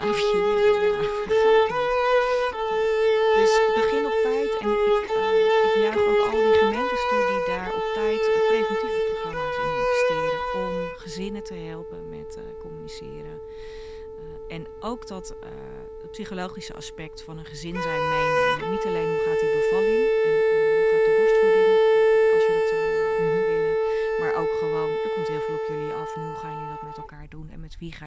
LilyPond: \new Staff \with { instrumentName = "violin" } { \time 4/4 \tempo 4 = 71 gis'4. a'8 b'4 a'4~ | a'4. gis'8 a'4 gis'8 a'8 | b'4 a'2 b'4~ | b'4 a'2.~ |
a'1~ | a'4 b'4 a'2~ | a'1~ | a'1 | }